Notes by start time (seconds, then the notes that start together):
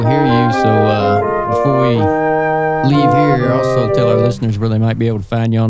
0.00 D#4 A#4 G5
0.27 D4 F4
0.48 C4 G4 D#5
0.72 A#3
0.96 G#3 C4 F5
1.18 F4 A4 D#5
1.46 A#3 A#4 D5
1.94 D#3 D#4 G5
2.90 D3 F4 B4 F5
3.39 C3 G4 C5 D#5
3.86 G3 B4 D5